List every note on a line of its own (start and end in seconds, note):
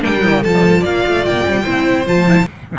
0.00 0.44 G3
0.00 0.20 D4
0.00 0.42 A#4
0.00 0.43 G5
0.22 0.42 E4
0.42 0.84 F3
0.42 1.64 F4
0.42 0.80 A4
0.42 0.83 A5
0.80 1.04 A#3
0.80 1.61 D5
0.80 1.25 F5
1.06 1.25 A3
1.25 1.46 A#3
1.25 2.06 G5
1.46 1.66 G3
1.62 2.06 C4
1.62 2.05 E4
1.62 2.44 C5
2.05 2.46 F3
2.05 2.26 F4
2.05 2.46 A5
2.26 2.46 E4